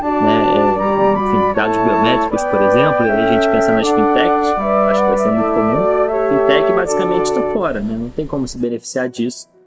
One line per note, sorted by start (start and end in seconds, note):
0.00 0.76 D4
0.00 0.80 F#4
0.00 1.53 D5
0.00 0.77 A5
0.78 1.54 G3
0.78 1.16 G4
0.78 1.14 A#5
1.14 1.54 F#4
1.14 1.52 B5
1.53 2.29 A3
1.53 2.30 E4
1.53 2.29 C#5
1.53 2.31 A5
2.29 3.05 B3
2.29 3.06 B4
2.29 3.06 D5
2.29 3.83 G5
3.06 3.81 C#4
3.06 4.59 A4
3.06 3.81 E5
3.81 4.56 D4
3.81 6.09 D5
3.81 4.59 F#5
4.56 5.32 G3
4.56 5.34 B4
4.56 4.97 E5
4.97 5.16 F#5
5.17 5.74 E5
5.34 6.87 A3
5.34 5.72 E4
5.73 6.10 F#4
5.73 6.07 D5
6.07 6.86 G4
6.07 6.86 C#5
6.07 6.83 E5
6.84 7.63 D3
6.84 7.62 F#4
6.84 7.62 A4
6.84 7.60 D5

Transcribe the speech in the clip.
né, é, enfim, dados biométricos, por exemplo, aí a gente pensa nas fintechs, acho que vai ser muito comum, fintech basicamente está fora, né, não tem como se beneficiar disso,